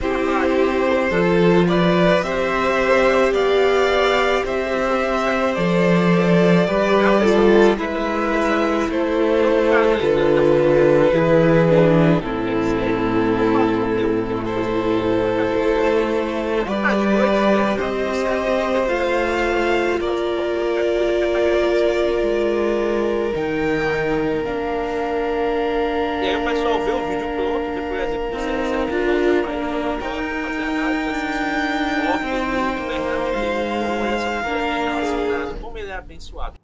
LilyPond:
<<
  \new Staff \with { instrumentName = "violin" } { \time 4/4 \tempo 4 = 54 c''4. d''8 e''4 f''4 | e''4 d''2 e''4 | c''4 b'2 a'4~ | a'4 c''2 d''4 |
dis''4 f''4 d''2~ | d''4 g''4 f''2~ | f''2. g''4~ | g''2 f''2 | }
  \new Staff \with { instrumentName = "violin" } { \time 4/4 g'4 a'8 b'8 c''4 d''4 | c''2 b'8 a'8 b'4 | a'2 gis'4 e'4~ | e'4 a'2 b'4 |
c''2 ais'2~ | ais'1~ | ais'1~ | ais'4 c''2 ais'8 gis'8 | }
  \new Staff \with { instrumentName = "viola" } { \time 4/4 e'4 f'4 g'2~ | g'4 a'4 g'8 f'8 e'4~ | e'4 f'4 e'8 d'8 c'4~ | c'4 e'2 g'4~ |
g'4 f'2.~ | f'4 dis'4 d'2~ | d'4. dis'8 f'8 d'8 dis'4~ | dis'2. d'4 | }
  \new Staff \with { instrumentName = "cello" } { \time 4/4 c'4 f4 c'4 b4 | c'4 f4 g4 gis4 | a4 d4 e4 a,4~ | a,2 a4 g4 |
c'4 a4 ais2 | gis4 dis4 ais2~ | ais4. c'8 d'8 ais8 dis'4 | d'4 c'8 ais8 gis4 ais4 | }
>>